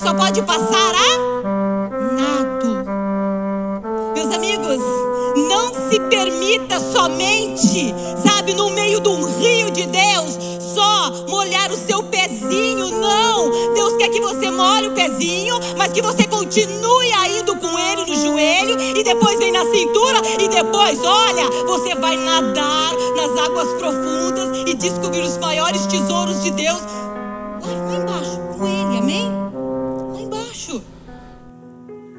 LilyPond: \new Staff \with { instrumentName = "bassoon" } { \time 4/4 \tempo 4 = 63 g8 a8 b8 g8 c'4 g4 | a4 b4 c'4 c4 | f1~ | f4 c'8 a8 ais4 c'4 |
f2 f'8 e'8 d'8 c'8 | ais4 a4 b4 c'4 | b4 c'4 f4 g4 | gis4 f4 g4 c4 | }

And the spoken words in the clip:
só pode passar a nado. Meus amigos, não se permita somente, sabe, no meio de um rio de Deus, só molhar o seu pezinho. Não, Deus quer que você molhe o pezinho, mas que você continue indo com ele no joelho e depois vem na cintura e depois, olha, você vai nadar nas águas profundas e descobrir os maiores tesouros de Deus lá, lá embaixo, com ele, amém? Lá embaixo.